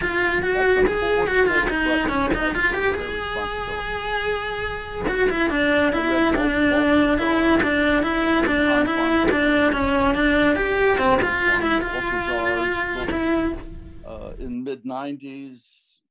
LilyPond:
\new Staff \with { instrumentName = "cello" } { \time 4/4 \tempo 4 = 142 f'4 fis'4 gis'4 fis'8 f'8 | dis'4 cis'8 dis'8 f'8 g'8 gis'4~ | gis'1 | fis'8 e'8 d'4 e'4 d'4~ |
d'4 e'4 d'4 e'4 | d'4 e'4 d'4 cis'4 | d'4 g'4 c'8 f'4 e'8 | f'2. e'4 | }